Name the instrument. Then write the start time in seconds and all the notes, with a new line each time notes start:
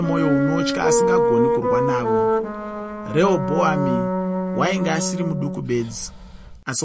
bassoon
0.00 C#4
0.81 A#3
1.60 B3
2.01 A3
2.42 G#3
3.20 F#3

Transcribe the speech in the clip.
mwoyo unotya asingagoni kurwa navo. Rehobhoami wainge asiri muduku bedzi asi